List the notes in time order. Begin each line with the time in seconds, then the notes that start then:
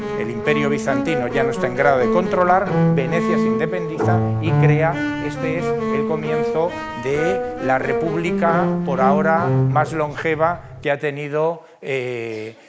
0.00 G#3
0.43 A3
0.86 C#4
1.06 B3
1.32 A#3
1.54 F#3
1.75 B3
2.00 A3
2.23 G#3
2.45 F#3
2.70 E3
3.10 A3
4.02 A2
4.47 D3
4.92 D4
5.35 C4
5.57 A#3
5.79 A3
6.25 A#3
6.68 D#4
7.15 B3
7.57 C4
7.83 A#3
8.05 G#3
8.25 G3
8.51 F3
8.94 G3
9.39 C3